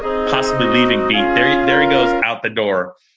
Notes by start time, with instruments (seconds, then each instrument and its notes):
0.00 bassoon C4, oboe D#4, clarinet G#4, flute D#5
0.59 clarinet F#4
1.12 bassoon C#4, clarinet F4, oboe G#4, flute F5
1.69 oboe A#4